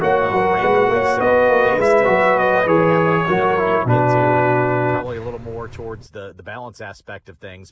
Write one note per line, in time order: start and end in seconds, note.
0.00 0.31 A#3
0.00 1.78 F#4
0.00 0.30 C#5
0.00 1.20 F#5
0.31 0.61 F#3
0.31 0.59 A#4
0.59 0.88 G#3
0.59 0.89 B4
0.88 1.18 A#3
0.88 1.16 C#5
1.16 1.49 B3
1.16 3.24 B4
1.16 1.79 D#5
1.49 1.77 A#3
1.77 2.07 G#3
1.77 2.04 E4
1.77 2.38 E5
2.04 2.66 F#3
2.04 2.64 F#4
2.38 2.67 D#5
2.66 3.25 E3
2.66 3.26 G#4
2.66 3.86 C#5
3.26 3.85 F#3
3.26 3.57 F#4
3.26 3.86 A#4
3.57 3.86 E4
3.85 5.03 B2
3.85 5.05 D4
3.85 5.05 F#4
3.85 5.07 B4